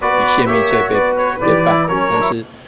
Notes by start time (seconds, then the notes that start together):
0.00 B3 F#4 B4 D5
0.45 A#3 G4 C#5 E5
0.70 F#4
0.91 B3 B4 D5
1.17 C#5
1.41 E3 G4 D5
1.65 E4
1.86 F#3 C#4 A#4 C#5
2.12 D4
2.21 E4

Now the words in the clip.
以泄密罪被被办，但是